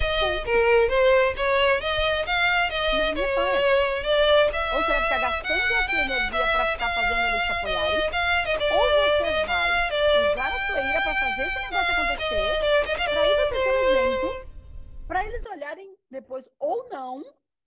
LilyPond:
\new Staff \with { instrumentName = "violin" } { \time 4/4 \tempo 4 = 133 dis''4 ais'4 c''4 cis''4 | dis''4 f''4 dis''4 cis''4~ | cis''4 d''4 e''2 | fis''4 g''8 fis''8 e''4 f''4~ |
f''4 dis''4 f''8. dis''16 d''4~ | d''8 dis''8 f''4 d''4 g''4~ | g''2 f''4 dis''4 | d''8 dis''16 f''16 d''4 c''2 | }